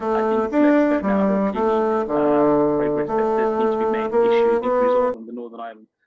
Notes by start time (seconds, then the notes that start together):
0.00 A3
0.51 D4
1.02 G3
1.54 A3
2.07 D3
3.07 A3
4.10 A#3
4.61 B3